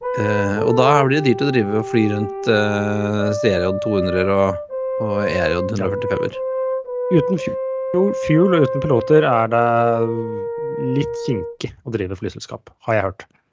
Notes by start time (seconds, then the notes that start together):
0.00 B4
0.55 A4
1.05 G4
3.16 D5
4.69 C5
5.78 B4
6.31 C5
6.84 B4
7.36 C5
9.49 A#4